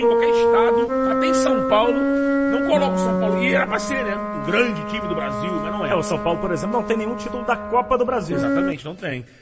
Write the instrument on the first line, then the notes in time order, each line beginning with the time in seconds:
bassoon
0.00 A#3
0.87 C4
1.81 C#4
2.72 F#3
3.65 G#3
8.29 C#4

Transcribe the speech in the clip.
em qualquer estado, até em São Paulo, não coloca o São Paulo. E era pra ser, né? O grande time do Brasil, mas não é. É, o São Paulo, por exemplo, não tem nenhum título da Copa do Brasil. Exatamente, não tem.